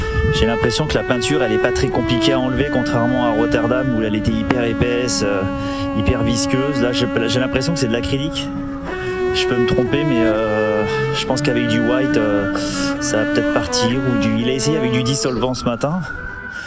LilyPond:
\new Staff \with { instrumentName = "cello" } { \time 4/4 \tempo 4 = 125 a'2 fis'2 | e'4 d'2.~ | d'4 cis'2.~ | cis'1~ |
cis'2~ cis'8 fis'4.~ | fis'8 e'4 a'2 d'8~ | d'2~ d'8 cis'8 d'4~ | d'8 b8 cis'4 a2 | }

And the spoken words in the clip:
J'ai l'impression que la peinture, elle est pas très compliquée à enlever, contrairement à Rotterdam où elle était hyper épaisse, euh, hyper visqueuse. Là, j'ai l'impression que c'est de l'acrylique. Je peux me tromper, mais euh, je pense qu'avec du white, euh, ça va peut-être partir. Ou il a essayé avec du dissolvant ce matin,